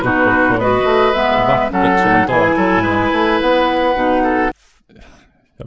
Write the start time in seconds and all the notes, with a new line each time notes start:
0.00 B2 D#4 F#4 B4
0.57 B3 F#4 B4 D#5
0.84 A3
1.13 G#3 B3 E5
1.69 F#3 C#4 A4 F#5
1.98 D#4
2.27 E3 E4 G#4 G#5
2.56 F#3 A4
2.82 G#3 B4
3.12 A3
3.41 B3 F#5
3.94 B2 D#4
4.23 A4